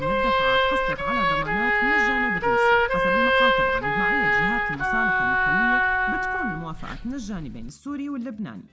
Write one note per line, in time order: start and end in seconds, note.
0.00 0.95 C5
0.97 1.45 C#5
1.45 2.41 G#4
2.42 2.89 A#4
2.89 3.81 C5
3.81 4.77 G#4
4.79 6.69 F#4